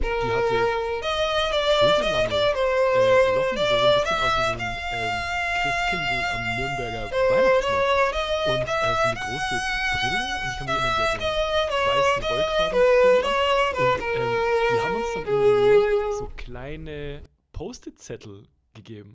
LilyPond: \new Staff \with { instrumentName = "violin" } { \time 4/4 \tempo 4 = 118 ais'2 dis''4 d''4 | dis''8 d''8 c''2 d''4 | e''4 f''2.~ | f''2 c''4 cis''4 |
dis''4 e''4 fis''2~ | fis''4 e''4 dis''4 cis''4 | dis''4 b'4 cis''4 b'8 ais'8~ | ais'2 gis'2 | }